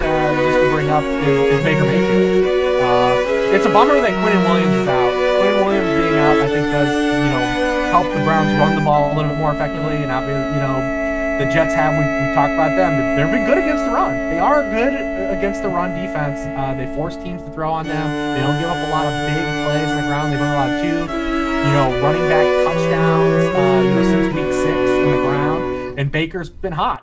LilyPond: <<
  \new Staff \with { instrumentName = "violin" } { \time 4/4 \tempo 4 = 74 b'4 cis''2 d''4 | e''2 d''4 e''4 | fis''2 g''4 e''4~ | e''1~ |
e''1~ | e''2 fis''2~ | fis''2 e''4 d''4 | cis''2 b'2 | }
  \new Staff \with { instrumentName = "violin" } { \time 4/4 fis'4. gis'8 ais'4 b'4~ | b'4 ais'4 b'4 a'4~ | a'4 b'2 a'4~ | a'1~ |
a'1~ | a'1~ | a'2~ a'8 ais'8 b'4~ | b'4 ais'4 fis'2 | }
  \new Staff \with { instrumentName = "viola" } { \time 4/4 dis'4 cis'4 fis'2 | gis'4 fis'2 e'4 | d'2. cis'4~ | cis'1~ |
cis'1~ | cis'2 d'2~ | d'2 e'4 fis'4 | g'4 fis'8 e'8 d'2 | }
  \new Staff \with { instrumentName = "cello" } { \time 4/4 b4 ais4 fis4 b4 | cis'4 fis4 b4 cis'4 | d'4 b4 g4 a4~ | a1~ |
a1~ | a2 d2~ | d4 d'4 cis'4 b4 | e4 fis4 b,2 | }
>>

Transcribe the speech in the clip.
uh, just to bring up is is Baker Mayfield. Uh, it's a bummer that Quinnen Williams is out. Quinnen Williams being out, I think, does you know help the Browns run the ball a little bit more effectively, mm-hmm. and obviously, you know, the Jets have. We we talked about them. They've been good against the run. They are good against the run defense. Uh, they force teams to throw on them. They don't give up a lot of big plays on the ground. They've only allowed two, you know, running back touchdowns. Uh, you know, since week six on the ground. And Baker's been hot,